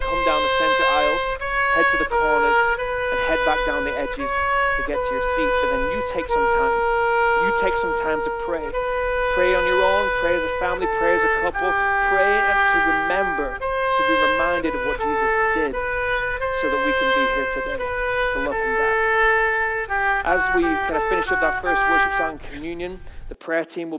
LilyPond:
\new Staff \with { instrumentName = "oboe" } { \time 4/4 \tempo 4 = 86 c''2 cis''4 ais'4 | b'2 cis''4 b'4~ | b'4 ais'2.~ | ais'8 b'2. a'8~ |
a'8 g'2. c''8~ | c''4 b'8 a'4 b'4 c''8~ | c''4. b'4 a'4.~ | a'8 g'8 fis'8 g'8 a'8 fis'8 g'4 | }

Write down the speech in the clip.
come down the center aisles, head to the corners, and head back down the edges to get to your seats. And then you take some time. You take some time to pray. Pray on your own, pray as a family, pray as a couple. Pray and to remember, to be reminded of what Jesus did so that we can be here today to love him back. As we kind of finish up that first worship song, communion, the prayer team will